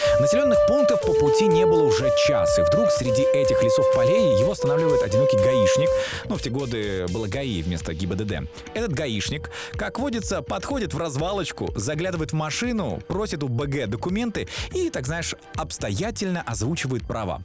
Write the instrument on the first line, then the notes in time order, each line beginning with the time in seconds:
horn
0.00 D5
1.02 A4
2.01 D5
3.04 C5
4.58 B4
5.09 C5
6.11 A#4